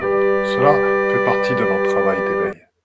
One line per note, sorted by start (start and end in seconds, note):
0.00 2.53 G3
0.00 2.53 G4
0.00 2.53 B4
0.00 2.53 D5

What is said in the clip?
Cela fait partie de notre travail d'éveil.